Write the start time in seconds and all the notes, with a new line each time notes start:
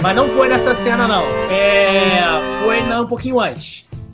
0.00 A3 F#4 D5 A#5
0.72 G3 G4
1.12 A3 C5
1.49 A#3 D5
1.84 G3
2.20 C4 D#5 A5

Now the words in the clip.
Mas não foi nessa cena, não. É, foi não, um pouquinho antes.